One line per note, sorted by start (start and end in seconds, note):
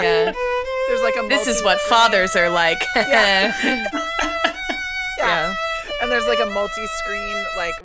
0.00 0.32 A4
0.33 0.64 B4
0.64 1.29 C5
1.32 1.97 D5
1.98 2.62 E5
2.62 3.26 F#5
3.26 3.91 G5
3.91 4.53 E5
4.53 5.18 F#5
5.18 5.83 E5
5.88 6.49 D5
6.49 7.79 E5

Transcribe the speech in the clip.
Yeah. There's like a This is what fathers are like. Yeah. yeah. yeah. and there's like a multi-screen like